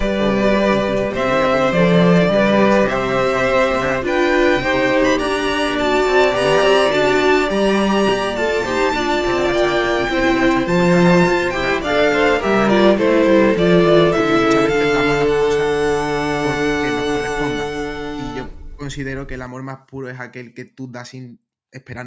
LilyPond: <<
  \new Staff \with { instrumentName = "violin" } { \time 4/4 \tempo 4 = 104 d''2 e''4 d''4~ | d''4 e''2 g''4~ | g''8. b''16 ais''4 a''4 ais''4 | a''4 ais''4. a''4.~ |
a''8 g''2 a''4. | g''8 f''4 e''8 d''8 c''4 d''8~ | d''8 e''4 f''4 fis''4.~ | fis''1 | }
  \new Staff \with { instrumentName = "violin" } { \time 4/4 b'2 c''2 | b'4 c''2 b'4 | c''4 d''2.~ | d''2. c''8 d''8~ |
d''4. c''2~ c''8~ | c''8 d''8 c''8 ais'4 a'4.~ | a'1~ | a'1 | }
  \new Staff \with { instrumentName = "viola" } { \time 4/4 g'2. a'4 | g'2. f'4 | g'2 fis'4 g'4 | fis'4 g'4. a'8 g'8 f'8~ |
f'4. e'4 f'4. | g'8 a'4 g'8 f'8 e'4 f'8~ | f'8 e'4 d'2~ d'8~ | d'1 | }
  \new Staff \with { instrumentName = "cello" } { \time 4/4 g2 c'4 f4 | g4 c'2 d'4 | dis'4 d'4. c'8 b8 c'8 | d'4 g4 g'8 f'8 dis'8 d'8 |
c'8 ais4 c'4 f4 f'8 | e'8 d'4 g4 a8 g8 f8 | e8 d8 cis8 d2~ d8~ | d1 | }
>>